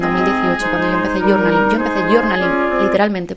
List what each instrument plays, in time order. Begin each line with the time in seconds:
0.00 bassoon G#2, clarinet C4, oboe G#4, flute D#5
0.59 bassoon G#3, clarinet D#4, flute C5
1.19 bassoon G3, flute A#4, oboe A#4
1.77 bassoon G#3, oboe G#4, flute C5
2.38 bassoon C#4, clarinet F4, flute D5
2.69 bassoon C4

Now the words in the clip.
2018, cuando yo empecé journaling, yo empecé journaling literalmente